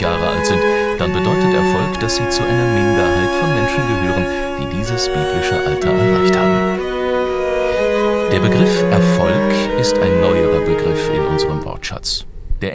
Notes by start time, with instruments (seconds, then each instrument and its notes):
0.00 cello G#3, viola G#4, violin B4 G#5
0.98 cello F#3, viola F#4, violin C#5 A5
1.93 cello C#4, viola F4, violin G#5
4.85 cello A#3, viola F#4, violin F#5
5.81 cello F#3, violin A#4 E5
6.77 cello B3, violin B4 D#5
7.28 cello A#3
7.75 cello G#3, viola G#4
8.27 cello F#3
8.73 cello F3, violin C#5
9.21 cello G3, viola D#4, violin A#4
9.68 cello G#3, violin B4
10.18 violin G#4
10.64 cello D#3, violin A#4
11.15 violin G4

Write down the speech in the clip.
Jahre alt sind, dann bedeutet Erfolg, dass Sie zu einer Minderheit von Menschen gehören, die dieses biblische Alter erreicht haben. Der Begriff Erfolg ist ein neuerer Begriff in unserem Wortschatz. Der